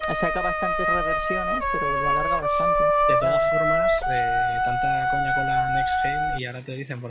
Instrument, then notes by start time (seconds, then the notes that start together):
flute
0.00 D#5
1.60 C#5
2.41 D5
3.20 E5
4.00 F#5